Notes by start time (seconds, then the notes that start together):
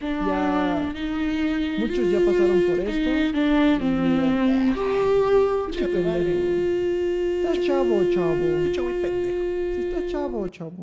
0.01 D4
0.94 D#4
1.89 F4
2.87 D#4
3.33 D4
3.80 C4
4.75 G4
5.74 F4